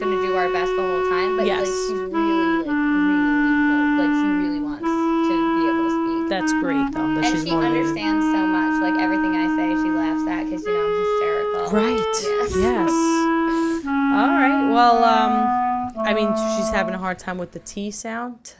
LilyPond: \new Staff \with { instrumentName = "clarinet" } { \time 4/4 \tempo 4 = 113 fis'1 | e'4 d'2.~ | d'4 e'2. | dis'8 cis'8 dis'4 e'4 dis'4~ |
dis'1 | gis'2 a'4 gis'8 fis'8 | e'2 cis'2 | b2 a2 | }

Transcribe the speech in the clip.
gonna do our best the whole time. But like she's really like really mo like she really wants to be able to speak. That's great though that and she's she motivated. understands so much. Like everything I say, she laughs at because you know I'm hysterical. Right. Yes. Yes. All right. Well, um, I mean, she's having a hard time with the T sound.